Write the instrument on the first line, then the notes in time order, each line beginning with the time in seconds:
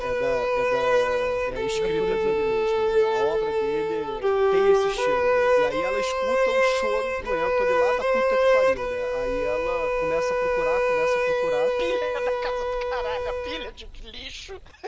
violin
0.00 B4
1.55 A4
4.20 G4
4.97 B4
5.70 C5
7.25 B4
8.00 C5
8.77 B4